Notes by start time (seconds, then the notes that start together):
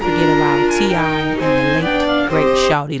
0.00 D4 F4 A#4 A#5
0.69 G#5
0.89 D#4 G5
1.39 C4 C5 G#5
1.79 B3 D4 D5 G5
2.07 F5
2.27 C4 G4 C5 D#5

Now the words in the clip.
forget about T.I. and the late great Shawty